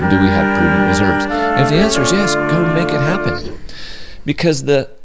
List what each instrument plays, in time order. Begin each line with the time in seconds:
0.00 cello G3 D4, trumpet A#4, flute G5
1.28 cello A3, trumpet A4, flute F5
1.69 cello C#4, trumpet G4, flute E5
1.92 trumpet F4, flute D5
2.14 cello D3 A3